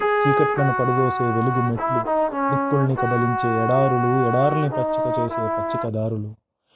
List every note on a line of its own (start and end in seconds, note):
0.00 0.56 G#4
0.56 1.74 F#4
1.78 2.05 E4
2.05 2.31 D#4
2.31 2.90 C#4
2.97 4.70 F#4
4.70 5.29 D#4
5.29 5.88 E4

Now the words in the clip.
చీకట్లను పడిదోసే వెలుగు మెట్లు దిక్కుల్ని కబలించే ఎడారులు ఎడారుల్ని పచ్చిక చేసే పచ్చికదారులు